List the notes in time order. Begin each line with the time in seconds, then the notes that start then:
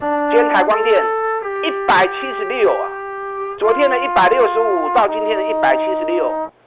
0.00 D4
0.70 A4
1.42 G4
3.62 F4
5.06 D#4